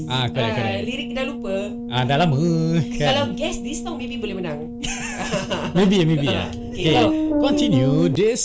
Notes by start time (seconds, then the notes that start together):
0.00 A#3
6.86 D#4
7.30 D4
7.70 C4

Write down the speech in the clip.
Ah, correct, correct. Lirik dah lupa. Ah, dah lama Kalau kan. guess this song, maybe boleh menang. maybe, maybe ya. Okay, Okay, go. continue this